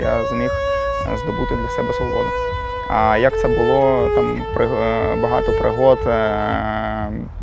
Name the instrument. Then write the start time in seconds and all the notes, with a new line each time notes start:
violin
0.00 C#5
1.07 B4
3.29 A4
3.81 G#4
4.38 A4